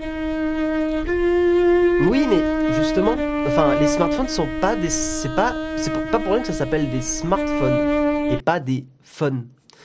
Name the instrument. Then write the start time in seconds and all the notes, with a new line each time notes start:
viola
0.00 D#4
1.06 F4
2.11 D#4
3.16 D4
4.22 D#4
7.34 D4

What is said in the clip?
Oui, mais justement, enfin, les smartphones sont pas des, c'est pas, c'est pas pour rien que ça s'appelle des smartphones et pas des phones.